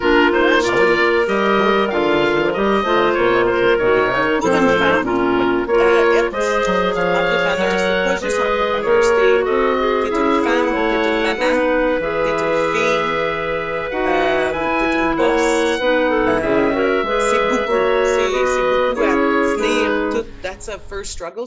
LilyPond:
<<
  \new Staff \with { instrumentName = "oboe" } { \time 4/4 \tempo 4 = 95 ais'8 c''8 d''4 dis''4 f''4 | dis''4 cis''8 c''8 cis''4 c''4 | ais'4 cis''4 dis''4 f''4 | fis''4 dis''4 cis''4 dis''4 |
e''8 fis''2~ fis''8 e''4~ | e''2 fis''4 gis''4 | fis''2 e''2~ | e''4 dis''4 cis''4 b'4 | }
  \new Staff \with { instrumentName = "clarinet" } { \time 4/4 f'4 ais'2.~ | ais'8 c''4 ais'4. a'4 | f'4 ais'4 c''4 cis''4~ | cis''4 b'4 ais'4 a'8 gis'8~ |
gis'4 cis''4 b'2~ | b'1 | cis''4 b'8 a'8 gis'8 ais'8 b'4 | cis''4 b'4 gis'2 | }
  \new Staff \with { instrumentName = "clarinet" } { \time 4/4 d'8 dis'8 f'4 g'4 f'4 | g'8 f'4. fis'8 dis'8 c'8 cis'16 dis'16 | cis'4 f'4 gis'2 | ais'4 gis'4. fis'4. |
e'2 dis'4 gis'4~ | gis'2 fis'4 e'4~ | e'4 dis'4 e'8 fis'8 gis'4 | fis'2 e'4 dis'4 | }
  \new Staff \with { instrumentName = "bassoon" } { \time 4/4 ais2 g4 d4 | g8 a8 ais4 dis4 f4 | ais,4 ais4 gis8 fis8 f4 | fis4 gis4 ais4 c'4 |
cis'8 b8 a4 b4 e4~ | e2 dis'4 e'4 | ais4 b4 cis'4 gis4 | ais4 b4 cis'4 gis4 | }
>>